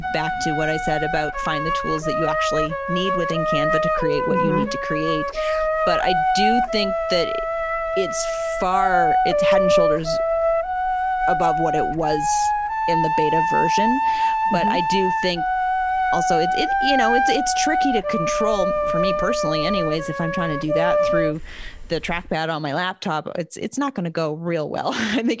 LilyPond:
\new Staff \with { instrumentName = "flute" } { \time 4/4 \tempo 4 = 90 fis''2 cis''4 dis''4 | cis''4 dis''4 b'4 cis''4 | dis''4 fis''4 e''2~ | e''4 fis''4 d''4 e''4 |
fis''2 gis''4 a''4~ | a''2. fis''4~ | fis''4 g''4 fis''4 d''4~ | d''2 cis''4 d''4 | }